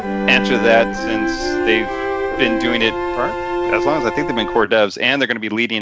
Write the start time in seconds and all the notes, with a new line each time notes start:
0.00 G3 D4 B4 G5
0.94 C4 E4 C5
1.39 D4 F4
1.85 E4 G4
2.34 C4 E4
2.78 F4 A5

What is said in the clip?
answer that since they've been doing it part as long as I think they've been core devs, and they're going to be leading